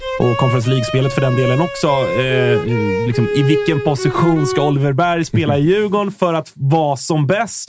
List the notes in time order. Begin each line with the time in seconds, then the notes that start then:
0.00 C5
0.20 C#5
0.64 D#5
1.01 C#5
1.85 C5
2.29 G#4
2.68 A#4
3.11 G#4
3.97 F#4
4.14 F4
4.35 F#4